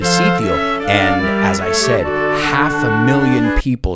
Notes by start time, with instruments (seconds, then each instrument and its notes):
0.00 cello F3, clarinet A4, oboe C5, flute F5
0.40 cello C#4, flute E5, oboe E5
0.79 cello D4, oboe D5, flute F5
1.18 cello G3, clarinet A#4, flute E5
1.60 cello A3, clarinet A4, oboe C#5
1.80 clarinet G4
1.98 cello D3, clarinet F#4, oboe A4, flute D5
2.40 clarinet D4, oboe F#4, flute A4
3.18 cello D4
3.42 oboe G#4, flute B4